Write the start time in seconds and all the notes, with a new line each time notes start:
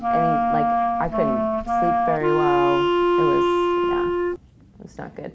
0.00 A#3
1.09 A3
1.65 A#3
2.20 F4